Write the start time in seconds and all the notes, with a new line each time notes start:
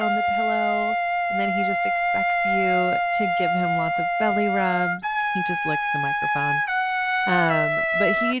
0.00 F5
5.02 G#5
6.67 F#5
7.49 E5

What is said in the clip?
on the pillow. And then he just expects you to give him lots of belly rubs. He just licked the microphone. Um, but he